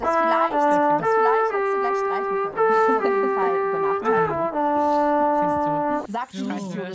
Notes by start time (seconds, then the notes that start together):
0.03 E4
0.51 D4
1.02 A4
1.50 G4
2.56 A4
3.00 G4
4.03 A4
4.29 E4
4.52 D4